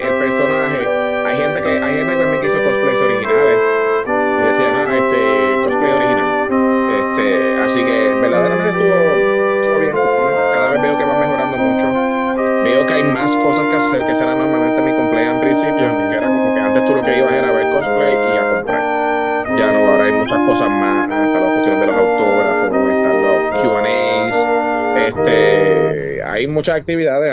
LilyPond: <<
  \new Staff \with { instrumentName = "trumpet" } { \time 4/4 \tempo 4 = 74 e''4 g''4 e''4 d''4 | c''4 d''4 e''4 d''4 | dis''2~ dis''16 d''4.~ d''16~ | d''16 f''4 g''2 dis''8.~ |
dis''16 f''4 g''2~ g''8. | gis''4 g''4 f''4 g''4 | dis''4 gis''4 g''4 f''4 | dis''4 f''2 dis''4 | }
  \new Staff \with { instrumentName = "horn" } { \time 4/4 c''4 d''4. c''8 b'4 | a'4 g'2.~ | g'4 c''4.~ c''16 b'4~ b'16~ | b'16 c''4 d''4 c''4.~ c''16~ |
c''16 ais'2.~ ais'8. | c''4 g'4 c''4 ais'4 | gis'4 f'4 ais'4. gis'8 | g'4 c''4 ais'8 gis'8 g'4 | }
  \new Staff \with { instrumentName = "trombone" } { \time 4/4 g'1 | e'4 d'4 c'4 d'4 | c'4 g'4~ g'16 gis'8 g'4~ g'16~ | g'16 f'8 dis'8 d'4 dis'8 f'8 g'8.~ |
g'16 f'4 dis'2~ dis'8.~ | dis'2. d'4 | dis'4 f'4 dis'4 d'4 | dis'2 d'4 ais4 | }
  \new Staff \with { instrumentName = "tuba" } { \time 4/4 c'4 b4 c'4 g4 | a4 b4 c'4 b4 | c'2~ c'16 f4 g8.~ | g16 a4 b4 c'4.~ c'16~ |
c'16 d'4 dis'4.~ dis'16 d'4 | c'4 ais4 gis4 ais4 | c'4 d'4 dis'4 ais4 | c'8 ais8 gis4 ais4 dis4 | }
>>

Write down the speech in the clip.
el personaje. Hay gente que, hay gente que también que hizo cosplays originales y decían, ah, este cosplay original. Este, así que verdaderamente estuvo, estuvo bien cool. Cada vez veo que van mejorando mucho. Veo que hay más cosas que hacer que será normalmente mi cumpleaños en principio, que era como que antes tú lo que ibas era a ver cosplay y a comprar. Ya no, ahora hay muchas cosas más, están las cuestiones de los autógrafos, están los Q&As, este, hay muchas actividades,